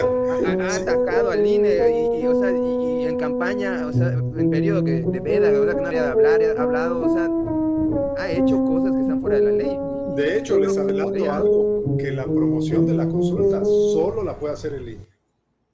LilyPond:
\new Staff \with { instrumentName = "tuba" } { \time 4/4 \tempo 4 = 137 b4 fis4 b8 ais8 gis4 | ais4 b2.~ | b4 b,4 e4. fis8 | gis4 cis'8 b8 a4 b4 |
e'4 dis'4 cis'4 c'4~ | c'4 gis4 cis'2 | g2 gis4 cis4 | dis4 e4 f8 g8 gis4 | }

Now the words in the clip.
Ha, atacado al INE y, o sea, y, en campaña, o sea, en periodo que, de veda, o sea, que no había de hablar, ha hablado, o sea, ha hecho cosas que están fuera de la ley. de hecho, les adelanto algo, que la promoción de la consulta solo la puede hacer el INE.